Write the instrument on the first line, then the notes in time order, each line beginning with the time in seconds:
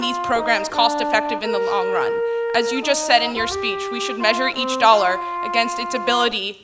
trombone
0.00 F4
0.37 D#4
0.73 D4
1.42 A#4
2.82 D#4
3.35 F4
3.50 G4
4.19 F4
4.53 C4
4.91 F4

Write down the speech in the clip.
these programs cost effective in the long run. As you just said in your speech, we should measure each dollar against its ability